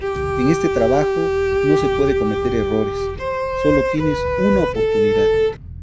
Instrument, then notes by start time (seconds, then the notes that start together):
violin
0.00 G4
3.18 C5
3.99 B4
4.74 A4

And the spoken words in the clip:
En este trabajo no se puede cometer errores, solo tienes una oportunidad.